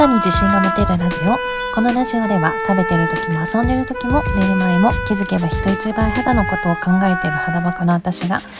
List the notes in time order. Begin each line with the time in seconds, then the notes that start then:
0.00 E4
0.99 B4
1.99 A4
3.93 B4
5.40 A4
5.90 G#4
6.87 F#4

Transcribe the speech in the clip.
肌に自信が持てるラジオ。このラジオでは食べてる時も遊んでる時も寝る前も気づけば人一倍肌のことを考えている肌バカの私が